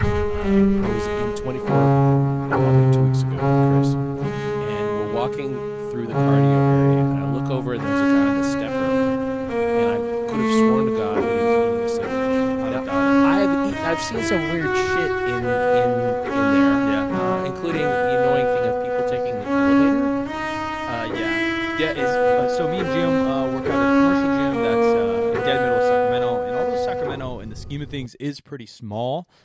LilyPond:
\new Staff \with { instrumentName = "double bass" } { \time 4/4 \tempo 4 = 71 gis8 g8 gis4 cis4 c4 | cis4 gis2~ gis16 cis8.~ | cis4~ cis16 cis'4 c'4 ais8.~ | ais16 a4 ais4 c'4 cis'8.~ |
cis'16 dis'8 e'8 fis'4 b4 cis'8.~ | cis'16 fis8. b2 cis'4 | dis'4 e'4 b4 c'4 | cis'4 ais4 b2 | }